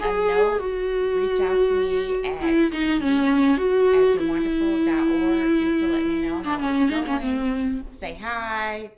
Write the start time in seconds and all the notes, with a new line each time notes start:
0.00 G#4
0.59 F#4
2.41 E4
2.71 D#4
3.01 C#4
3.57 F#4
4.18 E4
6.44 D4
6.59 C#4
6.89 D#4
7.06 C#4
7.21 C4